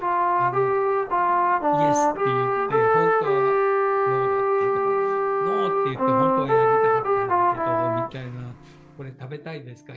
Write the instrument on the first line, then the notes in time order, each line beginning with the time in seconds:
trombone
0.00 F4
0.52 G4
1.10 F4
1.61 D4
2.15 G4
2.71 A4
3.24 G4
5.97 C4
6.47 A4
7.04 G4
7.29 F4
7.56 E4